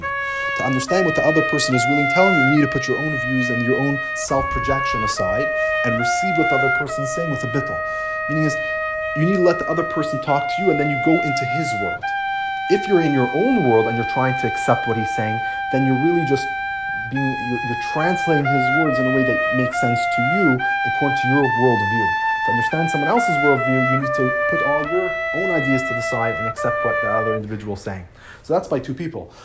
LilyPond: \new Staff \with { instrumentName = "trumpet" } { \time 4/4 \tempo 4 = 70 cis''4 dis''4 f''4 dis''4~ | dis''4 cis''4 dis''4 f''4 | dis''1 | f''2 g''2~ |
g''1 | gis''4 g''8 f''8 dis''4 f''4 | g''4 a''4. g''8 f''8 e''8 | d''4 e''2 d''4 | }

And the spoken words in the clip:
you. To understand what the other person is really telling you, you need to put your own views and your own self projection aside and receive what the other person's saying with a bittel. Meaning is, you need to let the other person talk to you and then you go into his world. If you're in your own world and you're trying to accept what he's saying, then you're really just being you're, you're translating his words in a way that makes sense to you according to your worldview. To understand someone else's worldview, you need to put all your own ideas to the side and accept what the other individual is saying. So that's by two people.